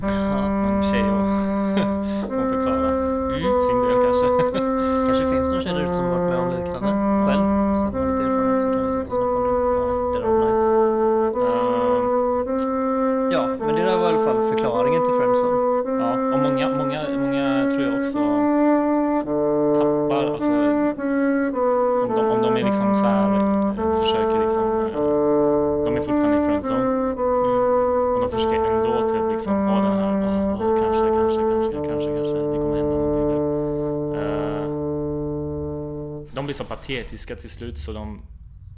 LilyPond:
\new Staff \with { instrumentName = "bassoon" } { \time 4/4 \tempo 4 = 53 g2 c'4 b4 | c'4 f4 g4 c'4 | b4 a4 b4 c'4 | a4 b4 c'4 cis'4 |
d'4 d4 d'8 cis'8 b8 a8 | g4 a4 d4 d'8 c'8 | b4 a4 g4 a4 | d1 | }